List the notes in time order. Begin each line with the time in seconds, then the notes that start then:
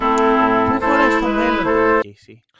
0.00 A3 C4 E4 A4
0.37 A2
0.80 A3 E4 A4 C5
1.21 G#3 B4
1.63 A3 A4 C5